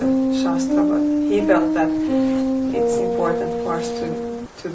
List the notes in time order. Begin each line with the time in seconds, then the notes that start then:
0.00 C4
0.68 D4
1.38 D#4
2.07 C4
2.73 A#3